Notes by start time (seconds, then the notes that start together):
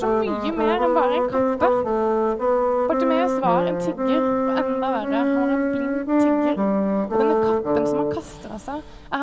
0.00 A3
0.25 G#3
0.56 A3
0.76 B3
1.31 C4
1.58 B3
1.83 A3
2.38 B3
2.90 C4
3.42 F3
3.96 C4
5.01 C#4
6.06 D4
6.56 G3
7.08 A3
7.63 D3